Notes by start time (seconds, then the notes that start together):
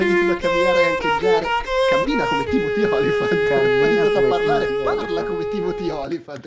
0.00 F4
0.41 C5
1.00 A#4
1.21 A4
1.43 A#4
1.65 C5
2.07 A#4
2.46 G#4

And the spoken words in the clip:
ha iniziato a camminare e ancheggiare. Cammina come Timothy Oliphant. Cammina Quando ha iniziato a parlare, Timothy parla Oliphant. come Timothy Oliphant.